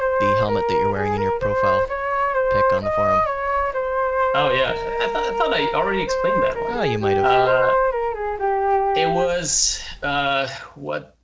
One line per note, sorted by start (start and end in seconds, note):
0.00 0.47 C5
0.47 0.93 A#4
0.95 1.16 G#4
1.16 1.40 A#4
1.40 1.87 C5
1.88 2.34 C#5
2.34 2.80 C5
2.82 3.26 D#5
3.26 3.72 C#5
3.73 4.66 C5
4.67 6.06 A#4
6.06 6.53 C5
6.54 6.75 A#4
6.75 6.98 G#4
7.00 7.45 G4
7.45 7.91 C5
7.91 8.14 A#4
8.14 8.37 G#4
8.38 9.31 G4